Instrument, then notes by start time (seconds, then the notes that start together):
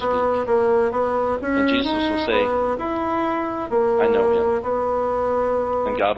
bassoon
0.00 B3
0.46 A#3
0.91 B3
1.41 C#4
1.83 D#4
2.30 B3
2.77 E4
3.69 A#3
4.62 B3